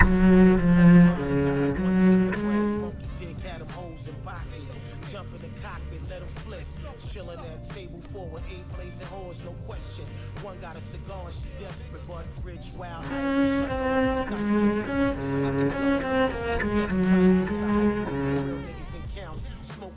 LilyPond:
\new Staff \with { instrumentName = "cello" } { \time 4/4 \tempo 4 = 103 fis4 f4 cis4 fis4 | gis4 cis2.~ | cis1~ | cis1~ |
cis1~ | cis2~ cis8 cis'4 c'8~ | c'8 gis4 cis'8 cis4 cis'8 c'8 | ais8 gis8 fis4 gis4 cis4 | }